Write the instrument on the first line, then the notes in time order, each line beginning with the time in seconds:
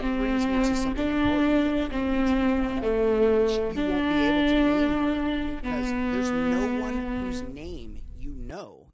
viola
0.00 C4
0.96 D4
1.90 C4
2.82 A3
3.75 D4
5.62 B3